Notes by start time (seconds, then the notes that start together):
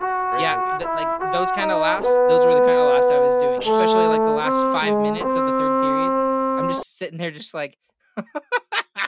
0.00 F#4
0.83 E4
1.20 F#4
1.59 D#4
2.02 B3
3.62 A3
4.41 C4
4.80 G#3
5.22 C4